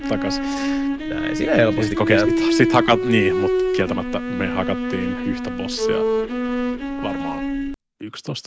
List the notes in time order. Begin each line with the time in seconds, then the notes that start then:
0.00 C#4
0.99 D#4
1.94 E4
2.88 F#4
3.85 B3
5.78 A3
6.29 B3
6.79 C#4